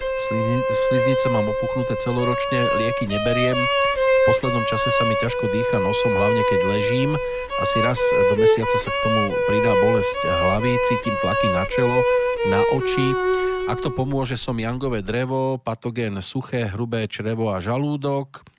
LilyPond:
\new Staff \with { instrumentName = "violin" } { \time 4/4 \tempo 4 = 136 c''1~ | c''4 cis''2 dis''4 | cis''4 c''4 cis''2 | b'1~ |
b'4 cis''4 b'4 a'8 b'8 | cis''4 b'2 cis''4 | b'4 cis''4. b'4. | ais'4 fis'2. | }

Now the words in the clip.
sliznice mám opuchnuté celoročne, lieky neberiem. V poslednom čase sa mi ťažko dýcha dýcha nosom, hlavne keď ležím. Asi raz do mesiaca sa k tomu pridá bolesť hlavy, cítim tlaky na čelo, na oči. Ak to pomôže, som jangové drevo, patogén suché, hrubé črevo a žalúdok.